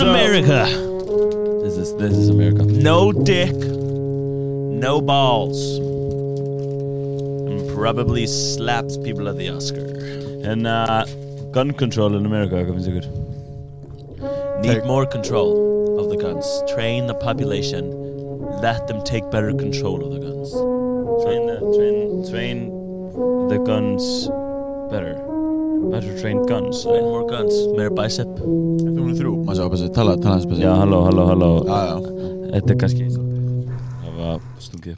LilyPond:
\new Staff \with { instrumentName = "tuba" } { \time 4/4 \tempo 4 = 57 fis4 gis4 gis,4 cis4~ | cis1~ | cis1~ | cis4. cis'4 gis4 cis'8~ |
cis'8 cis4 cis'4 cis4 b8 | ais8 gis8 fis4 b4 cis'4 | dis'8 fis8 b8 ais8 gis8 fis8 e4 | fis8 f8 dis8 e8 fis4 b,4 | }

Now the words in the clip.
America. This is this is America. No dick, no balls, and probably slaps people at the Oscar. And uh, gun control in America, hvað finnst ykkur? Need Take- more control of the guns. Train the population. Let them take better control of the guns. Train the, train, train the guns better. Better trained guns uh. Train more guns. Meira bicep. Þetta er hún þrjú. Maður sjá, passi, tala, tala hans Já, halló, halló, halló. Já, já. Þetta er kannski svolítið hafa stungið